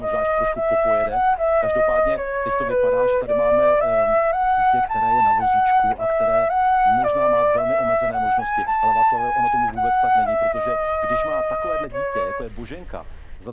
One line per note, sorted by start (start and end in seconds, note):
0.00 0.54 D#5
0.55 1.09 E5
1.09 1.36 F#5
1.37 1.62 E5
1.62 2.16 D#5
2.16 2.69 C#5
2.69 3.23 B4
3.27 3.80 D5
3.80 4.32 E5
4.32 4.86 F#5
4.88 5.40 A5
5.40 5.94 F#5
5.98 6.49 E5
6.49 7.03 F#5
7.03 7.57 D5
7.57 8.11 E5
8.11 8.38 F#5
8.38 8.65 G#5
8.66 9.17 A5
9.17 9.71 G#5
9.75 10.26 F#5
10.26 10.53 E5
10.53 11.88 D#5
11.92 12.46 C#5